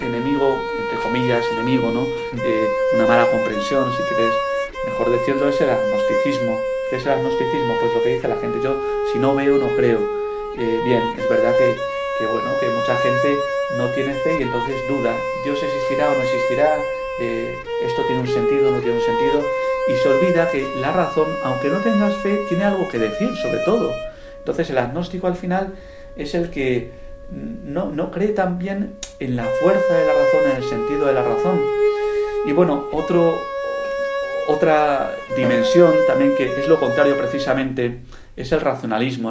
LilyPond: \new Staff \with { instrumentName = "violin" } { \time 4/4 \tempo 4 = 51 ais'2 c''4 cis''4 | c''2 ais'4 gis'4~ | gis'4 ais'8 c''8 cis''2 | c''16 ais'16 c''2~ c''8 ais'8 gis'8 |
ais'8 c''4 cis''2 dis''8~ | dis''8 cis''2.~ cis''8~ | cis''4 c''4 gis'2 | cis''2 c''4 cis''4 | }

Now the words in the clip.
enemigo, entre comillas, enemigo, ¿no? Eh, una mala comprensión, si quieres mejor decirlo, es el agnosticismo. ¿Qué es el agnosticismo? Pues lo que dice la gente, yo si no veo, no creo. Eh, bien, es verdad que, que, bueno, que mucha gente no tiene fe y entonces duda, ¿Dios existirá o no existirá? Eh, esto tiene un sentido, no tiene un sentido, y se olvida que la razón, aunque no tengas fe, tiene algo que decir sobre todo. Entonces el agnóstico al final es el que no, no cree también en la fuerza de la razón, en el sentido de la razón. Y bueno, otra dimensión también que es lo contrario precisamente es el racionalismo.